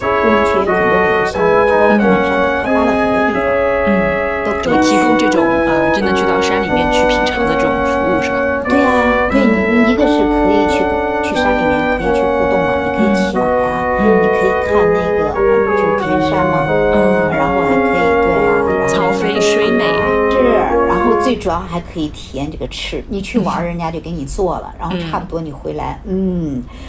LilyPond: <<
  \new Staff \with { instrumentName = "trumpet" } { \time 4/4 \tempo 4 = 90 cis''4 dis''4 gis''4 fis''4 | gis''4 e''2 fis''4 | gis''4 fis''2.~ | fis''4 d''4 e''4 fis''4~ |
fis''4 g''4 fis''2 | dis''2. cis''4 | fis''2 f''2 | dis''8 f''16 fis''16 dis''2 cis''4 | }
  \new Staff \with { instrumentName = "horn" } { \time 4/4 gis'4 a'4 b'4 cis''4 | dis''4 cis''2 b'4~ | b'4 ais'4 b'4 cis''4~ | cis''4 b'4 a'2~ |
a'4 b'4 cis''2 | b'2. ais'8 b'8 | cis''4 c''4 gis'4 ais'4~ | ais'4 gis'4. fis'8 f'4 | }
  \new Staff \with { instrumentName = "trombone" } { \time 4/4 e'4 fis'4 e'8 dis'8 cis'4 | gis'2. fis'4 | e'8 dis'8 cis'4 d'4 cis'4~ | cis'4 fis'4 e'4 d'4~ |
d'2 cis'2 | fis'2 gis'4 ais'8 gis'8 | fis'8 f'8 dis'4 cis'2~ | cis'2 c'4 cis'8 f'8 | }
  \new Staff \with { instrumentName = "tuba" } { \time 4/4 cis'4 fis4 gis4 ais4 | c'4 cis'2 dis'4 | e'4 fis'4 b4 ais4~ | ais4 b4 cis'4 d'4 |
cis'4 b4 ais2 | b4 a4 gis4 g4 | dis4 gis4 cis'8 c'8 ais8 gis8 | fis4 gis8 fis8 gis4 ais8 gis8 | }
>>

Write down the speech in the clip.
乌鲁木齐也有很多旅游项目，就包括嗯。南山，它开发了很多地方，嗯，都可以就会提供这种呃，真的去到山里面去品尝的这种服务是吧？对呀、对你你一个是可以去去山里面可以去互动嘛，你可以骑马呀，嗯。你可以看那个嗯，就是天山嘛，嗯，然后还可以对啊，然后水美。啊是，然后最主要还可以体验这个吃，你去玩人家就给你做了，然后差不多你回来，嗯。